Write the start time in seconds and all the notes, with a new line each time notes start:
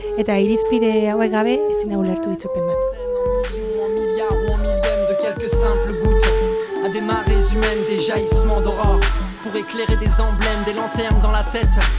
0.00 G#4
0.27 A4
1.08 G#4
1.22 F#4
1.33 G#4
1.86 E4
2.41 C5
2.95 B4
3.50 A4
4.57 D5
5.36 A#4
5.89 A4
6.67 G4
6.96 F4
7.22 G4
7.51 A4
8.82 G4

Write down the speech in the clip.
eta irizpide hauek gabe ezin ulertu itzulpen bat. À des marées humaines, des jaillissements d'aurore, pour éclairer des emblèmes, des lanternes dans la tête.